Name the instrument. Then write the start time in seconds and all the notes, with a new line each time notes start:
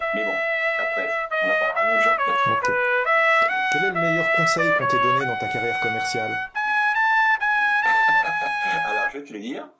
trumpet
0.00 E5
1.30 D#5
1.75 E5
2.17 C#5
2.61 B4
3.05 E5
3.48 F#5
3.94 E5
4.58 D5
4.80 C#5
5.20 F#5
6.54 G#5
6.95 A5
7.40 G#5
7.82 A5
8.24 G#5